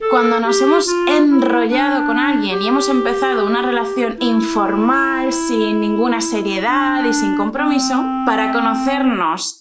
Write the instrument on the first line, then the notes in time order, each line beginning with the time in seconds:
clarinet
0.00 A4
0.44 G4
0.84 F4
1.27 E4
1.68 D4
2.48 G4
4.17 E4
6.67 D4
7.53 C4